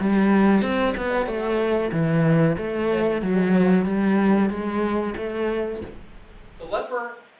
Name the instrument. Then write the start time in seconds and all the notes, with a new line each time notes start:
cello
0.00 G3
0.61 C4
0.96 B3
1.26 A3
1.91 E3
2.57 A3
3.21 F#3
3.85 G3
4.49 G#3
5.17 A3